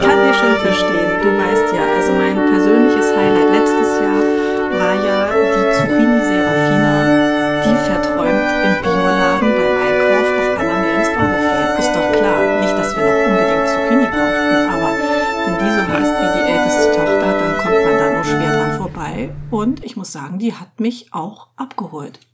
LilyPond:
<<
  \new Staff \with { instrumentName = "violin" } { \time 4/4 \tempo 4 = 102 d''2 ais'2 | a'1 | d''4 e''4 fis''2~ | fis''2 g''4 fis''4 |
d''2 e''4 fis''4~ | fis''4 e''2. | fis''4 a''4. g''8 fis''4~ | fis''4 e''2 fis''4 | }
  \new Staff \with { instrumentName = "trumpet" } { \time 4/4 ais'4 a'2 g'4 | fis'1~ | fis'4 a'2.~ | a'2 b'4 cis''4 |
b'2 a'2 | b'2 a'2~ | a'1 | b'2 a'2 | }
  \new Staff \with { instrumentName = "horn" } { \time 4/4 g'4 d'2.~ | d'1~ | d'4 cis'4 d'2~ | d'2. cis'4 |
fis'2 e'4 d'4~ | d'2 cis'2 | d'4 e'8 d'8 e'4 d'4~ | d'2 cis'4 a4 | }
  \new Staff \with { instrumentName = "tuba" } { \time 4/4 g4 fis4 g8 a8 ais8 c'8 | d'1 | b4 a4 d'4 d4 | d'4 cis'4 b4 ais4 |
b2 cis'4 d'8 cis'8 | b8 a8 g4 a2 | d'4 cis'2 d'8 cis'8 | b8 a8 g4 a4 d4 | }
>>